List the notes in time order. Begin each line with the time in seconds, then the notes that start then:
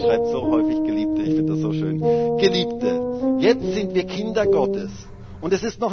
0.00 A#3
0.43 D#4
1.23 D#3
2.01 A#3
2.80 B3
3.20 C4
3.61 F#3
4.43 G3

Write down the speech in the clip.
schreibt so häufig Geliebte, ich finde das so schön. Geliebte, jetzt sind wir Kinder Gottes und es ist noch